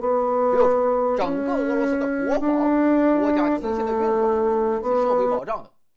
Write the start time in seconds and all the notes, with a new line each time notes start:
0.00 B3
1.21 C#4
2.40 D4
3.62 A3
4.81 B3